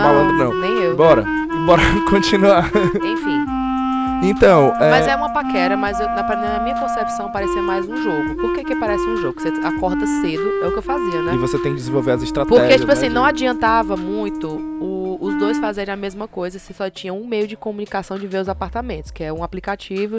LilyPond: \new Staff \with { instrumentName = "clarinet" } { \time 4/4 \tempo 4 = 122 e'4 fis'4 e'8 dis'8 e'4~ | e'4. f'8 e'8 d'8 c'4~ | c'4 ais2 c'4 | ais2. f'4 |
dis'4 f'8 dis'8 f'4 dis'4 | d'4 g'4 f'2 | dis'1~ | dis'2. d'4 | }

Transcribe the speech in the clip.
malandro, não. nem eu. Bora. Bora continuar. Enfim. Então, é, Mas é uma paquera, mas eu- na, na minha concepção parecia mais um jogo. Por que que parece um jogo? Você acorda cedo, é o que eu fazia, né? e você tem que desenvolver as estratégias. Porque, tipo né, assim, de- não adiantava muito o- os dois fazerem a mesma coisa se só tinha um meio de comunicação de ver os apartamentos, que é um aplicativo